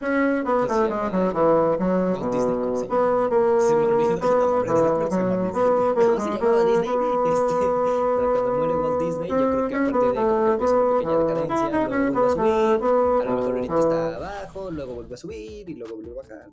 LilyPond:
\new Staff \with { instrumentName = "bassoon" } { \time 4/4 \tempo 4 = 136 cis'4 b8 a8 gis8 fis8 e4 | fis4 b,4. b4 ais8~ | ais4. b4 e4 fis8~ | fis8 b4 ais8 gis8 ais4 b8~ |
b1~ | b4 c'4 cis'8 b8 a4 | b4 e4 e'8 dis'8 cis'8 b8 | a4 b4 b,4 e4 | }